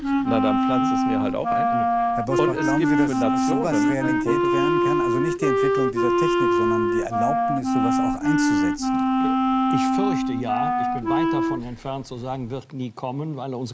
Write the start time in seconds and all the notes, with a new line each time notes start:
0.00 C#4
0.23 C4
1.42 A#3
2.27 F4
2.53 D#4
2.80 D4
3.08 C4
3.67 D4
3.96 D#4
4.24 F4
5.39 G4
5.93 F4
7.07 A#3
7.60 C4
8.20 D4
8.78 C4
10.43 B3
11.02 E4